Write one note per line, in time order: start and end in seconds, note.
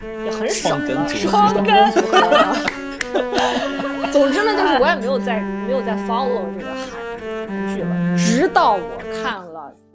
0.00 0.60 A3
0.61 1.20 D4
1.20 1.78 G3
1.78 2.38 A3
2.38 2.68 D4
2.69 2.99 C#4
3.01 3.59 B3
3.59 4.17 C#4
4.17 4.77 D4
4.79 6.59 G3
6.61 6.88 C4
6.88 7.18 A#3
7.19 7.48 A3
7.48 7.78 G3
7.81 8.39 F3
8.39 8.99 A#3
9.02 9.31 A3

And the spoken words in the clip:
也很少了，双根组合。总之呢，就是我也没有再没有再 follow 这个韩 韩剧了，直到我看了。